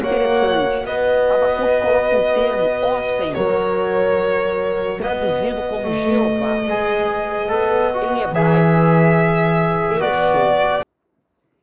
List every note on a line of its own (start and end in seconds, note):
0.00 0.84 A#3
0.00 6.67 F#4
0.00 0.84 C#5
0.00 0.86 F#5
0.84 3.34 B3
0.84 3.35 B4
0.84 3.34 D#5
3.34 5.01 F#3
3.34 5.02 A#4
3.34 5.00 C#5
5.01 5.84 B3
5.01 10.83 B4
5.01 8.34 D#5
5.84 6.67 A3
6.67 7.49 G#3
6.67 7.48 G#4
7.48 8.31 B3
7.48 7.90 A4
7.93 8.34 F#4
8.31 9.98 E3
8.31 9.99 G#4
8.31 10.00 E5
9.99 10.83 B3
9.99 10.83 F#4
9.99 10.83 D5